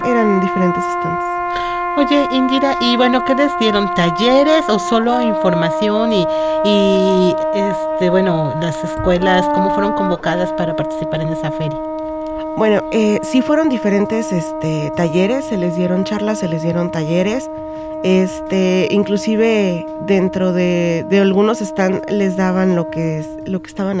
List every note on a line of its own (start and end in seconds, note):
0.00 5.06 F4
5.08 9.15 D#4
9.16 10.17 D4
10.17 23.89 D#4